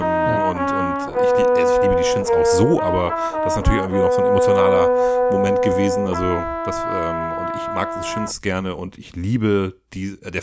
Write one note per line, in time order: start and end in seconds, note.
0.00 0.55 D#4
0.55 1.10 C#4
1.14 2.24 B3
2.24 2.76 A#3
2.76 3.04 D#4
3.08 3.33 E4
3.33 3.60 D#4
3.61 3.88 C#4
3.89 6.11 B3
6.13 8.31 E4